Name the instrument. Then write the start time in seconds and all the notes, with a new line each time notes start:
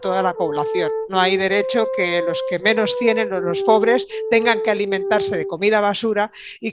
horn
0.00 B4
0.35 A4
1.10 G4
1.48 C5
2.60 B4
3.32 G4
4.09 A4
4.82 G4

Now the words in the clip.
toda la población. No hay derecho que los que menos tienen o los pobres tengan que alimentarse de comida basura y